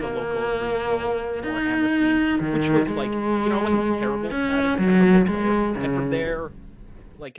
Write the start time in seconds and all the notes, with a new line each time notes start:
0.00 A#3
1.43 D#4
2.40 D#3
2.86 G#3
4.30 C#4
4.78 F#3
5.27 G#3
5.76 C#3